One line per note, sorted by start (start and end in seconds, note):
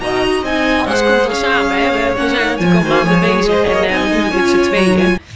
0.00 0.42 D#4
0.00 0.44 F#4
0.00 0.88 D#5
0.00 0.43 A#5
0.42 0.85 C4
0.42 0.87 D#4
0.42 0.87 G#5
0.86 1.29 G#3
0.86 2.16 G#4
0.86 1.29 C5
0.86 1.29 F#5
1.29 2.16 C#4
1.29 2.80 C#5
1.29 2.15 F5
2.16 2.59 A#3
2.16 2.37 C#4
2.16 2.57 F#5
2.38 2.60 D#4
2.57 2.81 F3
2.57 2.81 F4
2.57 3.43 G#5
2.81 3.02 D#3
2.81 3.04 F#4
2.81 3.05 C5
3.02 3.24 F3
3.02 3.90 G#4
3.02 3.48 C#5
3.25 3.42 F#3
3.42 3.64 G#3
3.42 3.88 D#5
3.49 3.64 C5
3.64 3.89 A#3
3.64 3.86 C#5
3.88 4.10 C4
3.88 4.32 D#4
3.88 4.30 D#5
3.88 4.74 G#5
4.10 4.31 G#3
4.30 4.74 C#4
4.30 4.75 F4
4.30 5.16 C#5
4.74 5.17 F#3
4.74 4.97 F#4
4.74 4.96 A#5
4.97 5.18 F4
4.97 5.18 G#5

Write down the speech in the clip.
wel... eh, Alles Ja. komt dan samen. Hè? We, we zijn natuurlijk al maanden bezig en eh, we doen het met z'n tweeën.